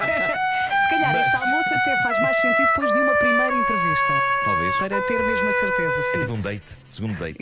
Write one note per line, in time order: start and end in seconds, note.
0.00 0.33 E5
0.33 0.68 F#5
0.69 1.39 G5
1.40 2.10 F#5
2.10 2.79 E5
2.81 3.48 D5
3.48 4.88 C#5
4.92 6.31 B4